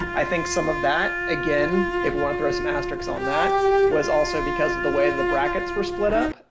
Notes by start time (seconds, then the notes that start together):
0.00 F4
3.17 G4
3.91 F4
6.11 D#4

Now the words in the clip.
I think some of that, again, if we want to throw some asterisks on that, was also because of the way the brackets were split up.